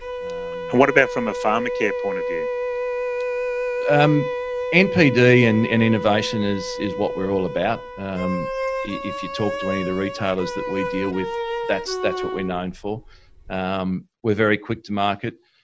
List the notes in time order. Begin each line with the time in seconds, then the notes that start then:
0.00 B4
8.15 C5
8.88 C#5
10.38 B4
11.12 A#4
11.86 F#4